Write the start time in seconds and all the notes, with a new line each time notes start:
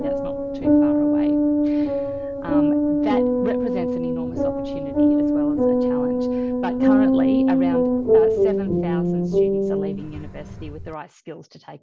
0.00 C#4
0.64 D4
1.85 C#4
2.47 D4
3.09 B3
4.36 C#4
4.94 D4
5.57 B3
6.79 C4
7.72 B3
8.07 A3
8.36 G3
8.69 F3
9.32 G3